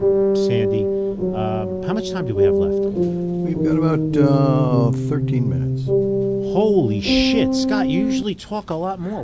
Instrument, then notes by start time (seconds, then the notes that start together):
tuba
0.00 G3
1.19 F#3
2.34 G3
2.95 F3
3.55 D#3
4.11 D3
4.68 C3
5.87 G3
7.06 C4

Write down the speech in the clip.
Sandy. Um, how much time do we have left? We've got about uh, 13 minutes. Holy shit, Scott! You usually talk a lot more.